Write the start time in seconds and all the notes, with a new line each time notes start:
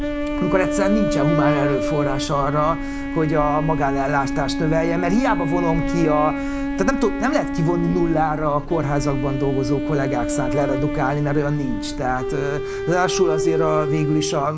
0.00 D4
2.32 C#4
8.69 D4
12.16 G4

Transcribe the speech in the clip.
amikor egyszerűen nincsen humán erőforrás arra, hogy a magánellátást növelje, mert hiába vonom ki a, tehát nem, tud, nem lehet kivonni nullára a kórházakban dolgozó kollégák szánt leredukálni, mert olyan nincs. Tehát ráadásul azért a, végül is a